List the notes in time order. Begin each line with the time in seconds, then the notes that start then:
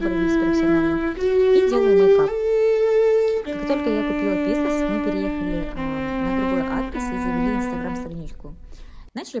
0.00 E4
1.16 F#4
1.72 G4
2.28 A4
3.45 D4
5.75 C4
6.93 B3